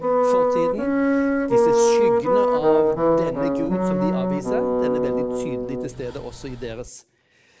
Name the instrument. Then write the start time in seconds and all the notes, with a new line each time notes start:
bassoon
0.00 B3
0.76 C#4
1.49 A#3
2.23 B3
2.60 D#3
2.95 E3
3.33 C#3
3.69 F#3
4.42 B2